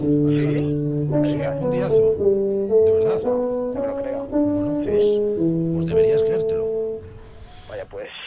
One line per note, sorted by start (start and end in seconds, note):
0.00 1.07 D3
1.11 1.36 D4
1.36 1.61 C#4
1.61 1.88 B3
1.88 2.15 A3
2.18 2.68 G3
2.68 3.22 A3
3.23 3.74 B3
3.74 4.27 C#4
4.31 4.85 D4
4.86 5.36 G#3
5.36 5.90 E3
5.91 6.98 A3